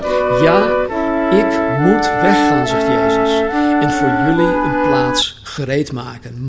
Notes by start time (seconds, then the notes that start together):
0.00 B3 F#4 B4 D5
0.88 C#4 E4 A4 E5
1.76 D4 F#5
2.63 A3 C#4 E5
3.48 D4 F#5
3.91 C#4
4.34 B3 B4 G#5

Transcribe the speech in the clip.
Ja, ik moet weggaan, zegt Jezus, en voor jullie een plaats gereed maken.